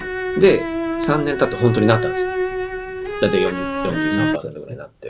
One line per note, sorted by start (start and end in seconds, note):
0.00 0.43 F#4
0.45 1.30 E4
1.30 3.06 F#4
3.06 3.50 G#4
3.50 3.93 C#4
3.93 4.36 D#4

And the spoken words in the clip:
で、3年経って本当になったんですよ。だいたい40そうですね43%ぐらいになって。